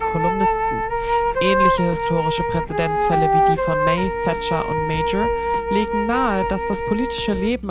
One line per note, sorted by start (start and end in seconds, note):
0.00 0.89 A4
0.89 1.33 A#4
1.35 1.77 C5
1.77 2.65 A#4
2.69 3.10 G#4
3.10 3.55 G4
3.56 3.96 C5
3.96 7.52 A#4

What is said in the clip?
Kolumnisten. Ähnliche historische Präzedenzfälle wie die von May, Thatcher und Major legen nahe, dass das politische Leben